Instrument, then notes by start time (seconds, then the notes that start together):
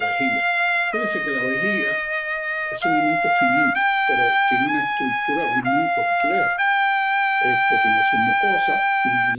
trumpet
0.00 F5
0.92 D#5
2.81 F5
3.75 G5
4.67 G#5
5.64 F5
6.58 G5